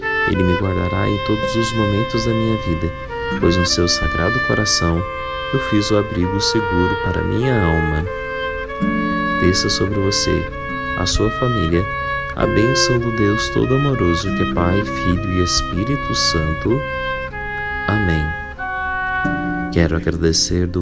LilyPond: \new Staff \with { instrumentName = "oboe" } { \time 4/4 \tempo 4 = 97 a'8 b'8 c''2.~ | c''4 ais'8 c''8 d''2 | c''2 ais'2 | gis'4 c''4 cis''2 |
c''4 cis''4 dis''4 cis''4 | c''4 cis''4 dis''8 cis''8 dis''8 c''8 | cis''8 dis''4 cis''4. c''4 | gis'2 fis'2 | }